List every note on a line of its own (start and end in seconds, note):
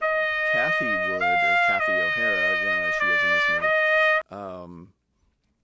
0.01 1.20 D#5
1.20 1.79 F5
1.79 2.99 D#5
2.99 3.59 D5
3.61 4.21 D#5